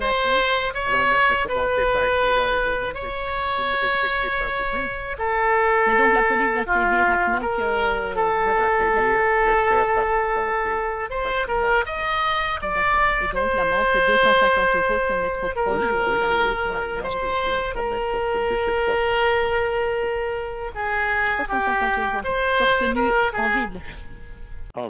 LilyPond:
\new Staff \with { instrumentName = "oboe" } { \time 4/4 \tempo 4 = 81 c''4 cis''4 b'2 | cis''2. a'4~ | a'4 f'4 ais'4 a'4~ | a'2. c''8 ais'8 |
dis''4 d''4 c''2~ | c''4 ais'2 c''4 | ais'1 | gis'4 g'4 c''4 ais'8 gis'8 | }